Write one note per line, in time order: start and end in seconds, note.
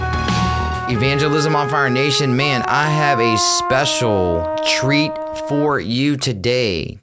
0.00 0.94 F#4
0.94 2.37 G#4
2.39 2.84 F#4
2.84 3.79 F4
3.79 5.69 D#4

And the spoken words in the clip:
Evangelism on Fire Nation, man, I have a special treat for you today.